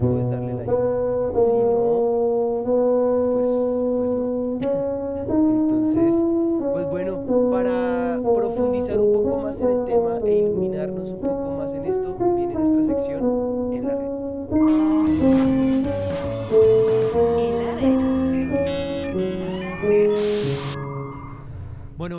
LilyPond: \new Staff \with { instrumentName = "tuba" } { \time 4/4 \tempo 4 = 91 b,4 b4 ais2 | b2. cis'4 | dis'4 e'4 cis'4 b4~ | b8 ais8 b8 gis8 cis'8 b8 ais8 gis8 |
fis4 cis'4 fis'8 f'8 dis'8 cis'8 | b4 cis'4 dis'4 c'4 | cis'4 a4 ais4 c'4 | cis'4 fis4 gis4 cis4 | }